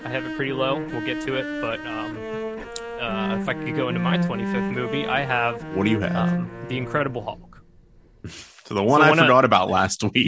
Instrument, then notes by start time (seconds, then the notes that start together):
cello
0.00 D#4
0.46 D#3
0.89 D#4
1.29 D4
1.74 D#4
2.14 A3
2.63 A#3
3.08 G3
3.45 D#3
3.88 F3
4.31 G3
4.74 A3
5.18 A#3
5.60 D#3
6.02 F3
6.45 A#2